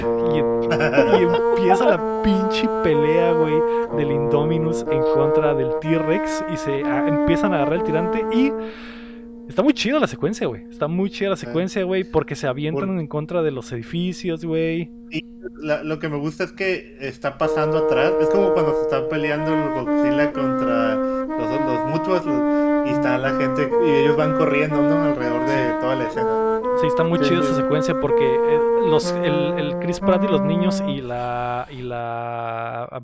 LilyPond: \new Staff \with { instrumentName = "bassoon" } { \time 4/4 \tempo 4 = 62 ais,4 ais4 a4 ais4 | ais,4 dis4 dis'4 d'4 | a4 ais2.~ | ais1~ |
ais2 dis2 | dis'8 d'8 c'4 dis'4 d'4 | c'8 ais8 c'8 d'8 dis'4 a8 b8 | c'4 ais4 f4 g4 | }